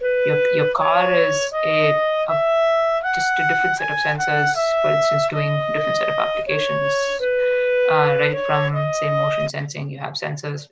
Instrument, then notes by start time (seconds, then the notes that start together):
clarinet
0.00 B4
0.77 C#5
1.51 D#5
2.27 E5
3.02 F#5
3.78 G#5
4.17 F#5
4.55 E5
5.32 D#5
6.46 C#5
7.19 B4
8.33 C#5
8.72 D#5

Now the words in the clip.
Your your car is a, a just a different set of sensors. For instance, doing different set of applications. Uh, right from say motion sensing, you have sensors.